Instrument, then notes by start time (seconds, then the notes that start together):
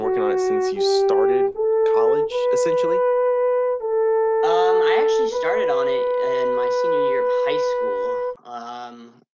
horn
0.01 F#4
0.75 G4
1.54 A4
2.30 B4
3.80 A4
5.31 B4